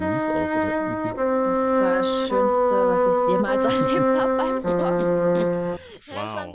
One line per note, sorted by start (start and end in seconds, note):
0.00 1.15 D#4
1.16 2.29 C4
2.29 3.44 B3
3.46 4.61 C4
4.63 5.77 F3